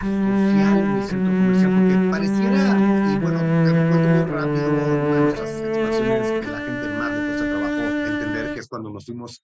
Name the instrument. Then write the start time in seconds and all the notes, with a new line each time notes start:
cello
0.01 G3
1.10 F#3
2.14 G3
3.20 E3
4.28 D3
5.35 A3
6.44 D4